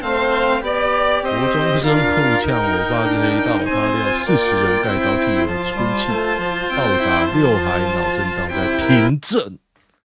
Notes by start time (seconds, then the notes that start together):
0.00 A3 C4 C5 F5
0.61 B3 G4 D5
1.21 C4 C5 D#5
1.83 D4 F4 A#4 F5
2.42 D#4 G5
3.02 D4
3.64 C4 C5 G#5
3.94 F4
4.25 A#3 D5 G5
4.86 C4 E4 C5
5.46 F3 F4 A5
5.74 G3
6.07 A3
6.37 F3
6.68 C4 G5
6.98 E4
7.25 F3 F4 A5
8.48 C3 E4 G5
8.79 A#4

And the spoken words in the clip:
国中生互呛，我爸是黑道，他料四十人带刀替儿出气，暴打六海脑震荡在平镇。